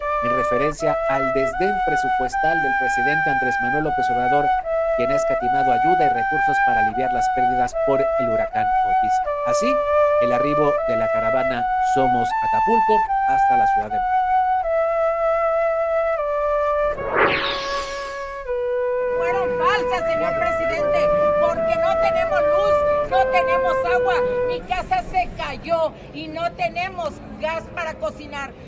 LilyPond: \new Staff \with { instrumentName = "flute" } { \time 4/4 \tempo 4 = 78 d''4 e''4 fis''4 g''4~ | g''4 fis''4 e''4 fis''4 | g''4 fis''4 e''4 fis''4 | d''2 e''4 fis''4 |
a''4 g''4 fis''4 e''4~ | e''4 d''4 cis''2 | b'2 e''4 d''4 | e''4 d''4 c''4 b'4 | }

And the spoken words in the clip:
en referencia al desdén presupuestal del presidente Andrés Manuel López Obrador, quien ha escatimado ayuda y recursos para aliviar las pérdidas por el huracán Otis. Así, el arribo de la caravana Somos Acapulco hasta la Ciudad de México. Señor presidente, porque no tenemos luz, no tenemos agua, mi casa se cayó y no tenemos gas para cocinar.